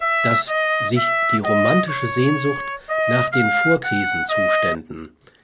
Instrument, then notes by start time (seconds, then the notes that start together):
trumpet
0.00 E5
0.47 D#5
0.95 E5
1.43 D#5
1.87 C#5
2.88 D#5
3.31 F5
3.82 F#5
4.28 D#5